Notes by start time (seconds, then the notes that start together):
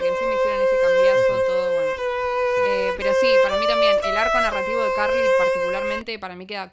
0.00 C5
1.97 B4
3.00 C5
3.49 D5
4.02 E5
4.50 C5